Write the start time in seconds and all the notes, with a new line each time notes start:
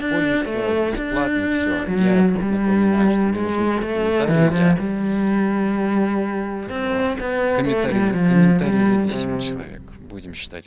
0.00 D4
0.45 A3
0.96 D4
1.87 F#3
2.41 G3
3.33 G#3
3.82 A3
4.28 E3
4.52 F3
4.78 G3
6.69 C4
7.19 B3
7.65 A3
7.90 G3
8.13 F3
8.62 G3
9.11 C3